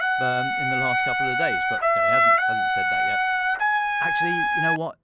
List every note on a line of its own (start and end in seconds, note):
0.00 1.80 F#5
1.81 2.38 E5
2.38 3.58 F#5
3.59 4.76 G#5